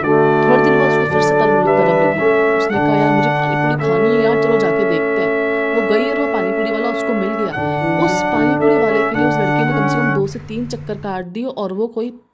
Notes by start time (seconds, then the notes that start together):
0.00 D3 A3 F#4 D5
1.08 F#3 D4 A4
1.62 G3 B4 E5
2.18 A3 C#4 A4
2.69 D3 D4 F#5
3.78 A3 C#4 E5
7.51 D3 D4 F#5
7.80 E3
8.06 F#3
8.33 D3
8.58 A3 E5
8.86 C#4
9.12 D3 D4 F#5
9.69 C#4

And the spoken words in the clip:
थोड़े दिन बाद उसको फिर से तलब तलब लगी। उसने कहा, यार, मुझे पानी पूरी खानी है, यार, चलो जाके देखते हैं। वो गई और वो पानी पूड़ी वाला उसको मिल गया। उस पानी पूड़ी वाले के लिए उस लड़की ने कम से कम दो से तीन चक्कर काट दिए और वो कोई